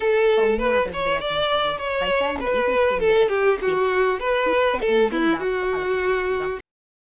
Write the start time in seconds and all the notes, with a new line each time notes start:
0.00 A4
0.58 B4
0.93 C#5
1.20 D5
1.78 C#5
2.39 B4
2.99 A4
3.28 G4
3.61 F#4
4.19 B4
4.80 A4
5.11 E4
5.39 F#4